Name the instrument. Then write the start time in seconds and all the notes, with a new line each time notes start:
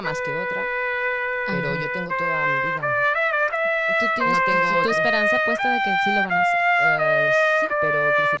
trumpet
0.03 B4
2.09 C5
2.81 D5
3.14 E5
3.31 D5
3.51 E5
4.20 C5
4.87 D#5
5.58 G5
6.29 F5
6.98 D#5
7.69 D5